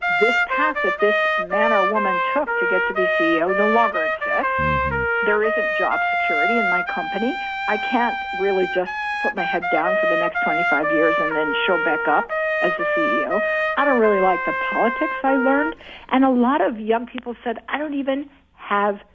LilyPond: \new Staff \with { instrumentName = "trumpet" } { \time 4/4 \tempo 4 = 122 f''4 c''8 d''8 dis''4 d''4 | c''4 ais'4 dis''4 d''4 | dis''8 d''8 c''4 ais'4 dis''4 | f''2 g''2~ |
g''2 gis''4 g''8 f''8 | dis''4 f''4 d''4 ais'4~ | ais'4 dis''4 d''4 dis''4 | d''8 c''2~ c''8 ais'4 | }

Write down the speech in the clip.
this path that this man or woman took to get to be CEO no longer exists. Mm-hmm. There isn't job security in my company. I can't really just put my head down for the next 25 years and then show back up as a CEO. I don't really like the politics I learned. And a lot of young people said, I don't even have